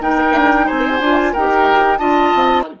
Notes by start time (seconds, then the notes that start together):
0.00 D#4 A#4 G5
0.33 D4
0.66 C4 C5 G#5
0.99 D4 F4
1.32 D#4 G4 A#4 G5
1.97 D4 F4 D#5 A5
2.34 C4